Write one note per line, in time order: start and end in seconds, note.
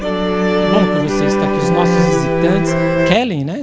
0.00 1.04 F#3
0.00 2.10 D4
0.00 1.05 A4
0.00 1.05 D5
1.04 1.56 G3
1.04 3.15 G4
1.04 2.65 B4
1.60 2.12 F3
2.10 3.15 E3
2.10 3.15 E4
2.65 3.15 C5